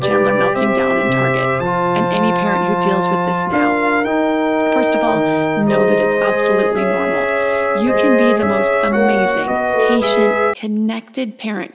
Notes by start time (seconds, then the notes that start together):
0.00 G3 G4 B4 D5
0.53 C4 C5 E5
1.07 C3
1.59 F3 F4 A5
3.52 D4 A#4 F5
4.04 D#4 G5
5.12 D#3
5.66 G#3 C5 D#5
6.23 G#4
6.75 C#4 C#5 E5
7.84 G#3 C5 D#5
8.37 C#4 C#5 E5
8.91 A#3 F#4 F#5
9.47 B3 B4 D#5
9.73 A3
10.00 G#3 G#4 E5